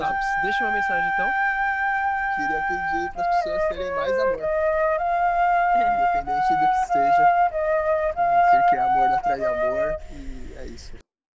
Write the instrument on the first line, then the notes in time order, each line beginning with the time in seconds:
flute
0.00 G5
3.15 F5
3.41 D#5
3.75 C#5
4.05 C5
4.39 D#5
4.98 F5
6.23 F#5
6.88 F5
7.51 D#5
8.14 F5
8.74 F#5
9.21 F5
9.38 D#5